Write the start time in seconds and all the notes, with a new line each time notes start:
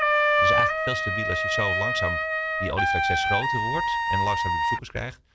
0.00 D5
0.68 D#5
2.76 G5
3.42 A#5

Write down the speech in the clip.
En dat is eigenlijk veel stabieler als je zo langzaam die olievlek steeds groter wordt. En langzaam die bezoekers krijgt.